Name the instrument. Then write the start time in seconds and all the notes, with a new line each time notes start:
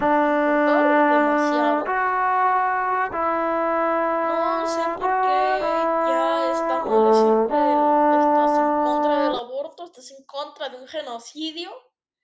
trombone
0.00 D4
1.86 F#4
3.12 E4
5.01 F#4
5.61 E4
6.87 A3
7.49 D4